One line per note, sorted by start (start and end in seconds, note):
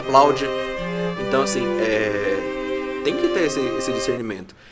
0.00 0.38 C3
0.00 0.76 G4
0.00 1.16 C5
0.00 0.76 D#5
0.38 0.76 C4
0.76 1.16 F3
0.76 1.16 G#4
0.76 1.90 D5
1.16 1.91 G3
1.16 1.52 G4
1.16 1.91 B4
1.52 1.90 F4
1.91 4.18 C4
1.91 3.05 D#4
1.91 3.42 G4
1.91 3.05 C5
3.05 3.43 F4
3.05 3.42 D5
3.42 4.18 G4
3.42 4.18 C5
3.42 4.18 D#5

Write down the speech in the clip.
aplaude. Então, assim, é, tem que ter esse, esse discernimento.